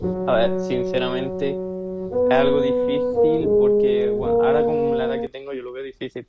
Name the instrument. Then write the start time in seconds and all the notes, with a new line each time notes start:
tuba
0.01 F#3
2.11 B3
3.14 A#3
3.43 G#3
4.22 A#3